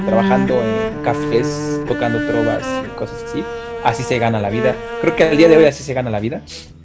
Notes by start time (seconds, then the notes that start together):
0.00 G3
0.50 A3
0.92 D3
1.90 D4
2.60 C4
2.85 A#3
4.51 A3
4.74 A#3
5.21 A3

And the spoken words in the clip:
trabajando en cafés, tocando trovas y cosas así. Así se gana la vida. Creo que al día de hoy así se gana la vida.